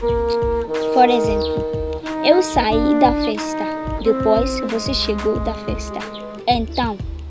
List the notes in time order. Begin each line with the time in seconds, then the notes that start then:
0.00 A#3
0.66 D#3
2.02 D#4
2.69 D4
3.34 D#4
4.03 C4
4.73 G#3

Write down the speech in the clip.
Por exemplo, eu saí da festa, depois você chegou da festa. Então,